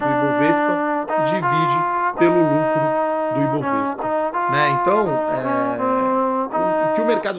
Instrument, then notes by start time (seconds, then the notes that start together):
trombone
0.00 D4
1.08 D#4
1.41 F4
2.17 D#4
3.60 C#4
4.02 D#4
4.33 F4
5.05 D#4
5.42 C#4
5.77 C4
6.52 D#4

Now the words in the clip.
do Ibovespa e divide pelo lucro do Ibovespa. Né? Então, é, o, o que o mercado